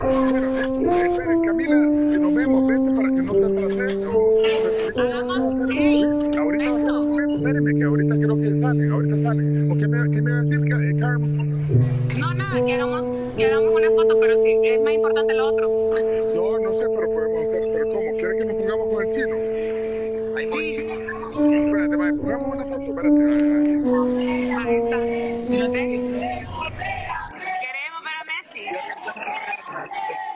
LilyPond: \new Staff \with { instrumentName = "tuba" } { \time 4/4 \tempo 4 = 73 c'4 f'8 e'8 d'4 c'4 | g4 a4 b8 c'8 d'4~ | d'4 d2.~ | d2~ d16 b,4 b8.~ |
b16 a2.~ a8.~ | a1~ | a2 d'4 cis'4 | d'4 b4 ais4 b4 | }